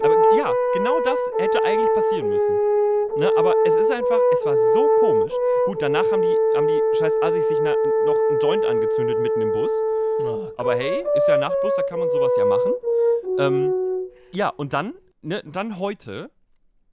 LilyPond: \new Staff \with { instrumentName = "horn" } { \time 4/4 \tempo 4 = 136 a'4 b'2 a'4~ | a'4 gis'2 a'4~ | a'4 b'4 a'2 | b'4 a'2.~ |
a'1~ | a'1 | b'8 cis''8 d''4 cis''4 b'4~ | b'4 ais'4 fis'2 | }